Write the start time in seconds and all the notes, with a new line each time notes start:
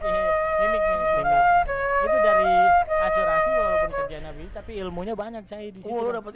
0.00 D#5
1.23 F5
1.67 C#5
2.06 D#5
2.43 F5
2.87 D#5
3.90 C#5